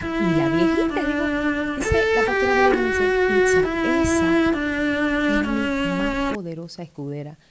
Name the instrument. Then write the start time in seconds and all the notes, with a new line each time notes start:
cello
0.01 E4
0.90 D4
1.83 A4
2.27 G4
2.74 F#4
3.63 E4
4.53 D4
5.44 C#4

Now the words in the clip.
y la viejita. Digo, dice la pastora Molina, me dice, Itza, esa es mi más poderosa escudera.